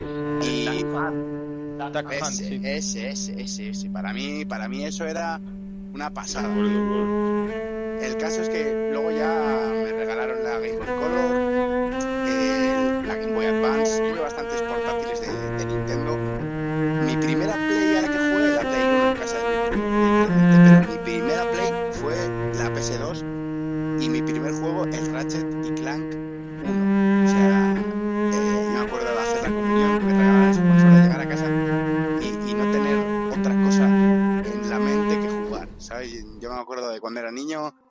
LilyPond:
\new Staff \with { instrumentName = "cello" } { \time 4/4 \tempo 4 = 54 d2 g2~ | g4.~ g16 gis4 a4~ a16~ | a4.~ a16 b4 c'4 a16~ | a8. ais4 ais,4 dis4 dis'16~ |
dis'16 d'8 c'8 ais8 gis8 f8 ais4 ais,16~ | ais,8. dis2.~ dis16 | g4 gis4 ais8 gis8 g8 f8 | dis4 gis4 g4 gis4 | }